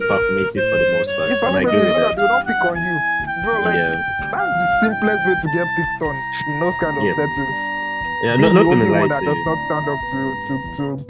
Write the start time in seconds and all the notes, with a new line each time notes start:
0.00 A#4
0.56 C5
1.07 C#5
1.66 D#5
2.16 F5
2.44 F#5
2.73 G#5
3.26 G5
4.37 F5
4.90 G5
5.44 A5
6.01 A#5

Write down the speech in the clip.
performative for the most part. It's and I agree performance so that that. they will not pick on you. Bro, like yeah, that's the simplest way to get picked on in those kind of Yeah. settings. yeah, Being not, not the only one that does you. not stand up to to to